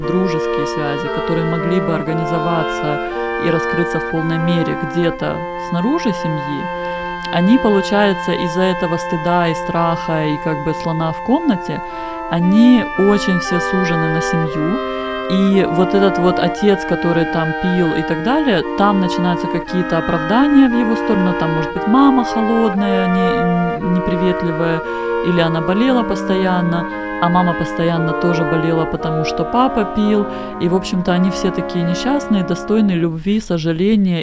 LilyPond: <<
  \new Staff \with { instrumentName = "flute" } { \time 4/4 \tempo 4 = 58 d''4 e''4 f''4 g''4~ | g''4 a''2.~ | a''1~ | a''4 g''4 dis''4 f''4 |
g''4. gis''8 ais''4 gis''4~ | gis''4 g''4 f''4 dis''4 | cis''2 c''4 ais'8 gis'8 | fis'2 f'2 | }
  \new Staff \with { instrumentName = "oboe" } { \time 4/4 ais'2 c''4 d''4 | c''1~ | c''1 | d''2 c''4 ais'4~ |
ais'2. dis''4 | ais'4. c''8 d''4 ais'4~ | ais'2 gis'4 f'4 | dis'2 cis'2 | }
  \new Staff \with { instrumentName = "clarinet" } { \time 4/4 f'4 g'4 f'2 | e'4 f'2.~ | f'1~ | f'4 g'2 f'4 |
dis'2 f'4 dis'4 | f'4 g'8 gis'8 ais'4 fis'4 | f'4 dis'2 f'4 | ais4 gis2. | }
  \new Staff \with { instrumentName = "bassoon" } { \time 4/4 ais4 a8 g8 a4 ais4 | c'4 f2.~ | f2. f'8 e'8 | d'8 c'8 b4 c'4 d'4 |
dis'2 d'4 c'4 | d'4 dis'4 ais4 dis'4 | ais8 gis8 g4 gis4 d4 | dis8 cis8 c8 gis,8 cis2 | }
>>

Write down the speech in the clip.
дружеские связи, которые могли бы организоваться и раскрыться в полной мере где-то снаружи семьи, они, получается, из-за этого стыда и страха и как бы слона в комнате, они очень все сужены на семью, и вот этот вот отец, который там пил и так далее, там начинаются какие-то оправдания в его сторону, там может быть мама холодная, не, неприветливая, или она болела постоянно, а мама постоянно тоже болела, потому что папа пил, и, в общем-то, они все такие несчастные, достойные любви, сожаления